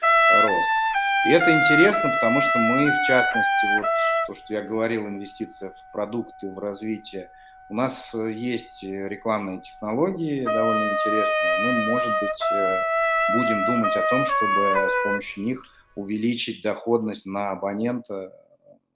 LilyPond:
\new Staff \with { instrumentName = "trumpet" } { \time 4/4 \tempo 4 = 126 e''4 a''4 g''4 f''4 | e''2 fis''4 g''4 | e''4 fis''2.~ | fis''1~ |
fis''1~ | fis''2 dis''2~ | dis''2 e''2~ | e''4 dis''4 cis''4 b'4 | }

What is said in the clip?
рост. И это интересно, потому что мы, в частности, вот то, что я говорил, инвестиция в продукты, в развитие, у нас есть рекламные технологии довольно интересные. Мы, может быть, э, будем думать о том, чтобы с помощью них увеличить доходность на абонента,